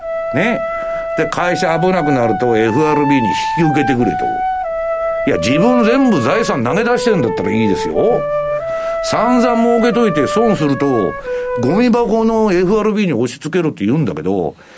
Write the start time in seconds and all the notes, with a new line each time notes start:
0.00 E5
1.34 F#5
2.66 A5
3.62 G5
3.98 F#5
4.63 E5
5.29 D5
5.95 C#5
6.64 B4
7.26 A4
7.94 D5
8.59 E5
9.91 D5
10.57 C#5
11.23 B4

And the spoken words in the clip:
ね。で、会社危なくなると FRB に引き受けてくれと。いや、自分全部財産投げ出してるんだったらいいですよ。散々儲けといて損すると、ゴミ箱の FRB に押し付けろって言うんだけど、